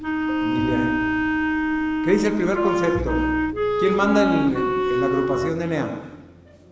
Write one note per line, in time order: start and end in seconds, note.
0.00 2.50 D#4
2.51 3.01 F4
3.03 3.52 D#4
3.52 4.00 G#4
4.00 4.50 C#4
4.51 5.51 F#4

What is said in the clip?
Emilia, ¿eh? ¿qué dice el primer concepto? ¿Quién manda en, en la agrupación de ENEA?